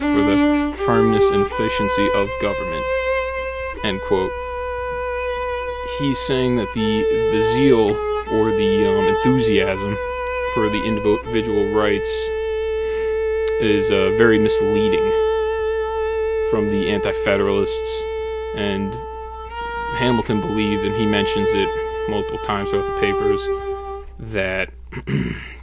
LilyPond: \new Staff \with { instrumentName = "violin" } { \time 4/4 \tempo 4 = 80 d'4 g'4 b'4 c''4~ | c''4 b'2.~ | b'4 a'4. gis'8 a'4~ | a'4 b'2 a'4~ |
a'1~ | a'1~ | a'2 ais'4 a'4~ | a'2 g'2 | }